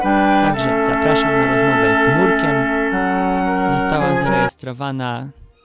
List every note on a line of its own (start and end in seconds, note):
0.00 0.56 G3
0.00 0.54 D4
0.00 0.52 B4
0.00 0.55 G5
0.52 2.91 A3
0.52 4.49 C#4
0.52 3.41 A4
0.52 2.91 E5
2.91 3.96 F#3
2.91 3.96 F#5
3.46 3.98 A#4
3.98 4.25 F3
3.98 4.24 G#4
3.98 4.49 G#5
4.24 4.49 F#3
4.24 4.49 A#4